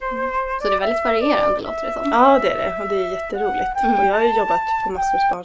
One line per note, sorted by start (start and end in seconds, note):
0.01 0.60 C5
0.60 0.80 D5
0.81 1.20 E5
1.20 1.60 D5
1.63 3.33 E5
3.33 3.74 F#5
3.74 4.11 G5
4.11 4.92 A5
4.96 5.33 G5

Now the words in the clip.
Mm. Så det är väldigt varierande låter det som. Ja det är det och det är jätteroligt. Mm. Och jag har ju jobbat på Maskrosbarn